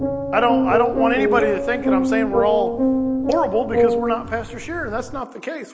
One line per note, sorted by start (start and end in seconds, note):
0.00 0.47 C#4
0.47 0.70 C4
0.70 0.94 A#3
0.94 1.15 C4
1.15 1.37 G#3
1.37 1.83 C#4
1.83 2.30 C4
2.33 2.77 A#3
2.77 3.24 C4
3.24 3.70 C#4
3.73 4.19 A#3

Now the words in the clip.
I don't, I don't want anybody to think that I'm saying we're all horrible because we're not Pastor Sharon. That's not the case.